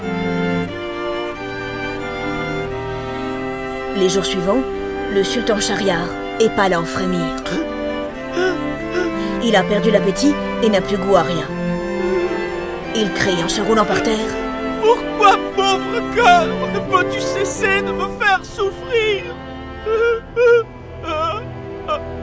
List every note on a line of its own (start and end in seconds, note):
0.00 0.69 F3
0.00 0.69 C4
0.00 0.67 A4
0.00 0.66 F5
0.66 1.36 A#3
0.66 2.71 D4
0.66 1.37 F4
0.66 1.34 D5
1.34 2.70 B3
1.34 8.79 G4
1.34 1.99 G5
1.99 2.67 F5
2.70 4.72 C4
2.70 4.72 E5
4.72 6.74 B3
4.72 6.73 D4
4.72 6.09 G5
6.09 6.75 F5
6.73 7.41 C4
6.73 7.42 E5
7.41 8.09 B3
7.41 8.11 D4
7.41 8.09 D5
8.11 8.78 C4
8.11 8.46 C4
8.11 9.47 E5
8.46 8.78 D4
8.78 9.12 A3
8.78 9.44 E4
8.78 10.14 C5
9.12 9.46 G3
9.44 10.13 F3
9.44 10.11 A4
9.44 10.78 D5
10.14 10.82 G3
10.14 11.46 G4
10.14 10.80 B4
10.78 11.46 C3
10.78 13.16 C5
10.78 11.45 E5
11.46 11.79 F3
11.46 12.81 F4
11.46 12.83 A5
11.79 12.13 G3
12.17 12.49 A3
12.49 12.83 A#3
12.83 13.50 C4
12.83 13.83 E4
12.83 13.50 G5
13.18 13.50 A#4
13.50 14.18 D4
13.50 15.19 A4
13.50 14.18 F5
13.83 14.16 D4
14.18 14.85 A3
14.18 14.84 C4
14.18 14.84 E5
14.84 15.54 B3
14.84 15.51 D4
14.84 15.51 D5
15.19 16.20 G4
15.51 16.54 C4
15.51 16.20 C4
15.51 16.18 E5
16.20 16.85 F#3
16.20 16.85 A4
16.20 16.87 D5
16.54 16.85 A3
16.85 17.52 D3
16.85 18.20 D4
16.85 17.19 G4
16.85 17.55 C5
17.21 17.54 F#4
17.55 18.23 G3
17.55 18.23 G4
17.55 18.22 B4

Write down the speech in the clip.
Les jours suivants, le sultan Shahriar est pas là en frémir. Il a perdu l'appétit et n'a plus goût à rien. Il crie en se roulant par terre. Pourquoi, pauvre cœur, ne peux-tu cesser de me faire souffrir?